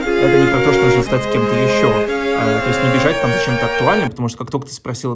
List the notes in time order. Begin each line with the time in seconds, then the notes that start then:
0.00 C#4 F4 G#4 F5
0.52 F#4 A#4
1.05 G#3 G#4 C5 D#5
2.07 C#4 C#5 F5
2.58 C4
3.08 A#3 A#4 G5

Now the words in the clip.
Это не про то, что нужно стать кем-то еще. Э, то есть не бежать там за чем-то актуальным, потому что как только ты спросила